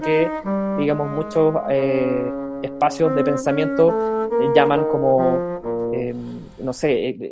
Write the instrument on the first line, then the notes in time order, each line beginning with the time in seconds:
bassoon
0.00 D#4
0.44 G3
0.87 G#3
1.74 C#3
3.02 C4
3.43 C#4
3.85 A3
4.29 A#3
4.72 D#3
5.17 F3
5.62 A#2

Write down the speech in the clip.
que digamos, muchos eh, espacios de pensamiento eh, llaman como, eh, no sé,